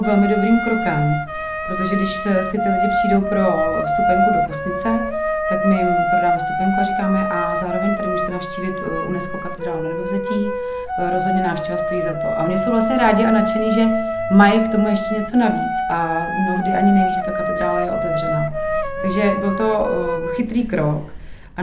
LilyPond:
\new Staff \with { instrumentName = "flute" } { \time 4/4 \tempo 4 = 94 f''2 dis''2 | f''4 dis''4 f''4 cis''4 | dis''4 f''4 fis''4 dis''4 | e''8 dis''8 cis''2 b'4~ |
b'4 fis''4 dis''4 e''4~ | e''1 | fis''4 gis''4 fis''4 dis''4 | e''4 dis''8 cis''4. b'4 | }